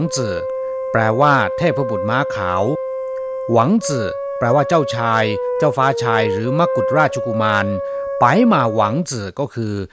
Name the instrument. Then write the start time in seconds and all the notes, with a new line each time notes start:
horn
0.00 C5
3.78 C#5
5.10 B4
5.79 A#4
6.43 C5
7.07 C#5